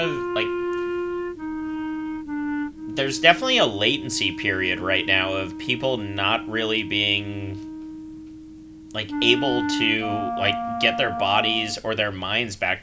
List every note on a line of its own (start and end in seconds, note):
0.00 1.35 F4
1.35 2.24 D#4
2.24 2.69 D4
2.69 9.05 D#4
9.07 9.98 D4
9.98 11.79 A#3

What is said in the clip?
of like there's definitely a latency period right now of people not really being like able to like get their bodies or their minds back